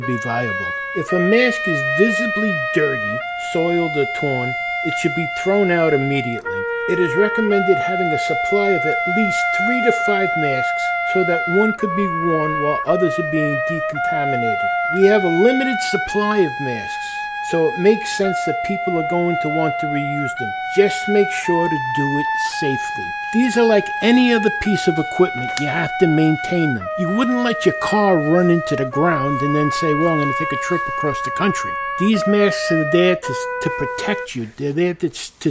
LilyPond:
\new Staff \with { instrumentName = "trumpet" } { \time 4/4 \tempo 4 = 56 cis''4 dis''2 f''4~ | f''2 ais'4 f''4~ | f''2. cis''4 | dis''4 f''4 fis''4 gis''4~ |
gis''4 f''2 fis''4 | a''4 gis''2 fis''4~ | fis''4 dis''2 cis''4~ | cis''2 dis''4 b'4 | }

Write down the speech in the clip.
be viable. If a mask is visibly dirty, soiled, or torn, it should be thrown out immediately. It is recommended having a supply of at least three to five masks so that one could be worn while others are being decontaminated. We have a limited supply of masks, so it makes sense that people are going to want to reuse them. Just make sure to do it safely. These are like any other piece of equipment. You have to maintain them. You wouldn't let your car run into the ground and then say, well, I'm going to take a trip across the country. These masks are there to, to protect you. They're there to, to